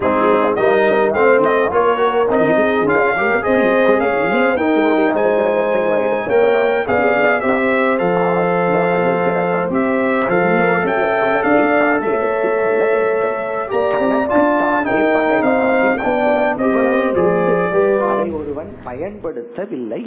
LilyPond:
<<
  \new Staff \with { instrumentName = "trumpet" } { \time 4/4 \tempo 4 = 105 gis'4 dis''4 f''8 dis''8 cis''4 | dis''4 f''4 dis''4 f''4 | g''4 gis''2 g''4 | f''4 e''4 f''2~ |
f''4 e''4 f''4 g''4 | f''4 e''2. | ais''4 a''4 g''4 f''4 | g''4 dis''4 d''2 | }
  \new Staff \with { instrumentName = "horn" } { \time 4/4 dis'4 ais'4 c''4 ais'4~ | ais'8 gis'4 ais'8 c''4 cis''8 c''8 | ais'4 c''2 cis''4 | d''4 c''2.~ |
c''2. e''4 | d''4 cis''2. | d''2 ais'4 c''4 | d''4 c''2 b'4 | }
  \new Staff \with { instrumentName = "trombone" } { \time 4/4 c'4 dis'4 c'4 f'8 fis'8 | dis'4 f'8 g'8 gis'2 | dis'2. ais'4 | gis'4 g'4 a'2~ |
a'4 g'4 a'2~ | a'1 | g'4 f'4 dis'2 | d'4 g'4 gis'4 g'8 f'8 | }
  \new Staff \with { instrumentName = "tuba" } { \time 4/4 gis4 g4 a4 ais4 | c'4 cis'4 c'4 cis'4 | dis'4 gis2 ais4 | b4 c'4 f2~ |
f4 c'4 f4 cis'4 | d'4 a2. | ais8 c'8 d'4 dis'4 c'4 | b4 c'4 f4 g4 | }
>>